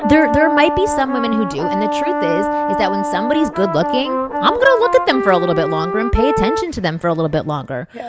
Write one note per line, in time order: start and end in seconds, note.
0.00 1.04 D4
1.05 1.57 C#4
1.61 3.53 D4
3.53 3.79 E4
3.79 4.03 D4
4.03 4.29 C4
4.31 4.57 D4
4.60 4.81 E4
4.81 5.07 F4
5.11 6.14 G4
6.14 6.66 A4